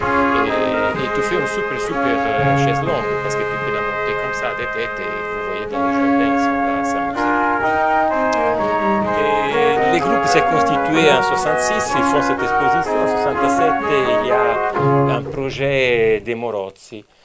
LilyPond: <<
  \new Staff \with { instrumentName = "flute" } { \time 4/4 \tempo 4 = 126 cis''4 dis''2. | f''2 dis''2~ | dis''1 | f''2. gis''4 |
g''4 gis''4 ais''4 gis''4 | fis''4 f''2 ais''4 | gis''2 fis''4 gis''8 fis''8 | f''4 dis''2 cis''4 | }
  \new Staff \with { instrumentName = "trumpet" } { \time 4/4 gis'4. ais'8 c''2 | cis''2 c''2~ | c''1 | cis''2. ais'4~ |
ais'4 c''4 cis''4 c''4 | cis''8 dis''8 cis''4. b'8 ais'4 | dis''4 cis''8 b'8 ais'4 gis'4~ | gis'8 cis''4. c''4 gis'4 | }
  \new Staff \with { instrumentName = "trombone" } { \time 4/4 f'4 dis'4 gis'2~ | gis'1~ | gis'1~ | gis'2. f'4 |
dis'1 | ais'4 gis'4 cis'4 fis'4~ | fis'4 f'4 fis'4 dis'4 | f'8 fis'8 gis'8 dis'8 gis'8 fis'8 f'4 | }
  \new Staff \with { instrumentName = "double bass" } { \time 4/4 cis'4 c'4 gis2 | cis'4 cis4 gis2~ | gis1 | cis'2. d'4 |
dis'4 c'8 ais8 gis8 g8 gis4 | ais8 c'8 cis'8 b8 ais8 gis8 fis4 | b4 cis'4 dis'4 c'4 | cis'4 gis2 cis4 | }
>>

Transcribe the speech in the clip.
et, et, tu fais une super super euh, chaise longue parce que tu peux la monter comme ça des têtes vous voyez dans les jardins ils sont là à s'amuser. Le groupe s'est constitué en 66, ils font cette exposition. En 67, il y a un projet des Morozzi.